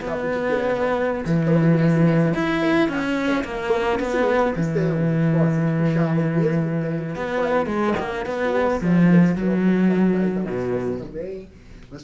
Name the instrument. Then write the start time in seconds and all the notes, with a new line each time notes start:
cello
0.00 B3
1.25 E3
2.34 E4
2.88 C#4
3.44 A#3
3.99 B3
4.55 E3
7.15 B3
7.66 G#3
7.99 A#3
8.25 B3
8.80 F3
9.35 F#3
10.45 B2